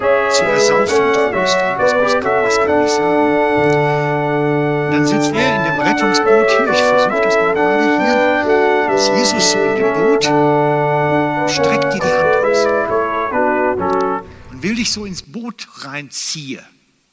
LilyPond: <<
  \new Staff \with { instrumentName = "trumpet" } { \time 4/4 \tempo 4 = 135 e''2 fis''4 e''4 | d''4 e''4 fis''2~ | fis''2.~ fis''8 g''8 | a''4 fis''4 e''4 d''4 |
e''4 fis''4 g''4 fis''4 | e''2. fis''4~ | fis''2. d''4 | e''8 d''8 cis''4 b'4 a'4 | }
  \new Staff \with { instrumentName = "horn" } { \time 4/4 cis''4 b'4 cis''8 d''8 cis''4 | b'4 a'2.~ | a'1~ | a'4. d''8 cis''4 b'4 |
a'2 b'4 fis'4 | b'4 a'2.~ | a'4. b'8 cis''4 b'4~ | b'4 a'4 fis'2 | }
  \new Staff \with { instrumentName = "trombone" } { \time 4/4 gis'4. e'8 cis'4 fis'4~ | fis'8 g'8 fis'8 e'8 d'2~ | d'1 | e'4 d'8 a'4 g'8 fis'4 |
e'4 d'2.~ | d'2 cis'4 d'4~ | d'2 cis'4 fis'4 | e'2 d'4 cis'4 | }
  \new Staff \with { instrumentName = "tuba" } { \time 4/4 cis'4 gis4 a4 fis4 | b4 cis'4 d'2 | d2. d'4 | cis'4 d'4 a4 b4 |
cis'4 d'4 b4 a4 | g4 fis8 g8 a4 d4~ | d4 d'4 ais4 b8 a8 | gis4 a4 b4 fis4 | }
>>